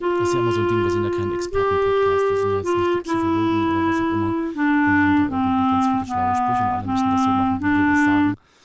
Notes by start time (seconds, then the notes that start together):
0.00 F4
1.51 G4
2.63 F4
3.05 E4
4.54 D4
5.29 C4
6.07 B3
6.84 C4
7.59 D4